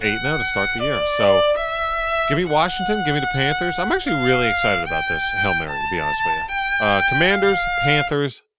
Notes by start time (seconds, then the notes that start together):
0.00 F#5
0.79 D5
1.56 E5
2.45 F#5
4.06 F5
4.85 G5
5.68 A5
6.48 G5
7.28 F5